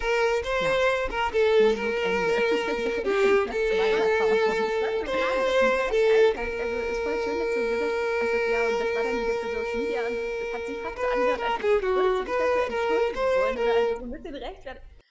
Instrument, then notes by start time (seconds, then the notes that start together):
violin
0.00 A#4
0.43 C5
1.10 A#4
1.32 A4
1.75 A#4
3.04 G4
3.51 A4
5.06 C5
5.90 A4
6.36 A#4
10.96 B4
11.37 A#4
11.61 G#4
11.82 F#4
12.26 B4
12.69 A#4
13.15 C5
13.56 A#4